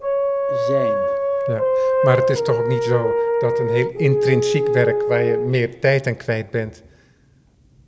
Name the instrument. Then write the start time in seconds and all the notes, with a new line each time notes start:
horn
0.00 C#5
1.58 C5
2.35 A#4
3.95 G#4